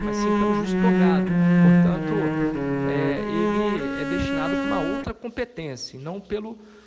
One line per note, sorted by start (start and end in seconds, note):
0.00 0.63 G#3
0.63 1.26 F#3
1.28 1.91 F3
1.91 2.54 D#3
2.54 3.16 C#3
3.16 3.78 G#3
3.78 5.04 C#4